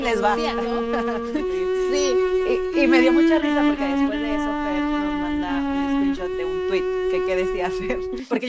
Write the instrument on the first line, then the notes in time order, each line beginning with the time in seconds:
viola
0.00 A#3
1.38 F#4
2.73 E4
3.41 D4
3.77 C#4
4.11 D4
5.47 C#4
6.17 F#4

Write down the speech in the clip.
les va. ¿no? sí. sí. Y, y, me dio mucha risa porque después de eso Fer nos manda un screenshot de un tweet que qué decía Fer. Porque